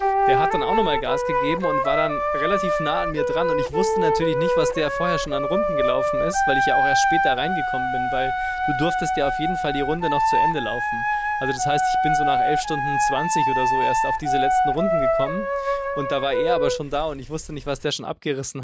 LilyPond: \new Staff \with { instrumentName = "flute" } { \time 4/4 \tempo 4 = 114 g'4 a'4 b'4 c''8 e''8 | d''2 b'4 a'4 | b'4 cis''4 d''2 | g''2 fis''2~ |
fis''2. a''4 | gis''2 fis''2 | gis''4 a''2 fis''4 | e''4 cis''2 b'4 | }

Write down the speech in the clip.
der hat dann auch nochmal Gas gegeben und war dann relativ nah an mir dran und ich wusste natürlich nicht, was der vorher schon an Runden gelaufen ist, weil ich ja auch erst später reingekommen bin, weil du durftest ja auf jeden Fall die Runde noch zu Ende laufen. Also das heißt, ich bin so nach elf Stunden 20 oder so erst auf diese letzten Runden gekommen und da war er aber schon da und ich wusste nicht, was der schon abgerissen